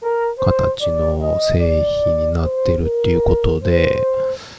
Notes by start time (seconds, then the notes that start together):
0.01 A#4
0.37 C5
0.80 D5
1.20 D#5
1.59 D5
2.41 C5
2.81 A#4
3.61 C5